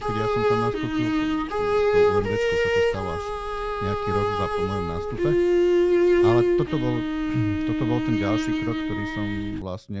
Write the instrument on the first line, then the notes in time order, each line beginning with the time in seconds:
viola
0.01 G#4
0.74 D#4
1.50 G#4
2.24 A#4
2.94 G#4
5.18 F4
6.67 D#4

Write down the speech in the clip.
keď ja som tam nastúpil. To UMB sa to stalo až nejaký rok, dva po mojom nástupe. Ale toto bol, toto bol ten ďalší krok, ktorý som vlastne